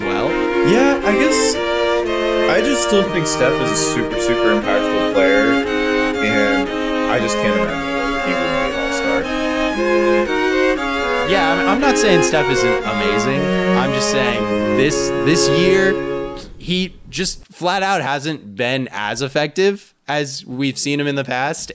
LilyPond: <<
  \new Staff \with { instrumentName = "violin" } { \time 4/4 \tempo 4 = 117 ais'2 c''4 d''4 | dis''4 d''4 dis''2 | d''4 dis''4 f''4 fis''4 | f''4 dis''2 f''4~ |
f''4 fis''4 gis''2 | fis''4 f''4 fis''4 gis''4 | fis''4 f''4 dis''2~ | dis''4 cis''2. | }
  \new Staff \with { instrumentName = "violin" } { \time 4/4 f'2 g'8 a'8 ais'4 | c''4 ais'2.~ | ais'4 gis'2.~ | gis'2 c''4 cis''4~ |
cis''2 dis''4 c''4 | ais'8 c''8 cis''2 gis'4 | ais'8 c''8 cis''2. | c''4 gis'2. | }
  \new Staff \with { instrumentName = "viola" } { \time 4/4 cis'8 dis'8 f'4 dis'4 f'4~ | f'2 g'2 | f'4 dis'4 cis'4 dis'4 | cis'4 dis'4 gis'2~ |
gis'4 cis'4 dis'4 f'4 | fis'4 gis'4 cis'4 dis'8 f'8 | fis'4 gis'4 ais'4 gis'4~ | gis'8 fis'8 f'2. | }
  \new Staff \with { instrumentName = "cello" } { \time 4/4 ais8 c'8 cis'4 c'4 ais4 | a4 ais4 dis2 | ais4 c'4 cis'4 c'4 | cis'4 c'4 gis4 cis'4 |
c'4 ais4 c'4 gis4 | dis'4 cis'8 b8 ais4 c'4 | ais4 gis4 fis4 gis4 | gis,4 cis2. | }
>>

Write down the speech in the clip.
well yeah, I guess I just still think Steph is a super, super impactful player. And I just can't imagine a world where he wouldn't be an All Star. Yeah I'm, I'm not saying steph isn't amazing i'm just saying this this year he just flat out hasn't been as effective as we've seen him in the past